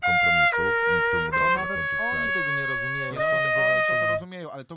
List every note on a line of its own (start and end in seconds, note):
0.02 0.52 F5
0.52 1.31 A#4
1.32 1.56 C5
1.56 3.14 C#5
3.16 4.21 D#5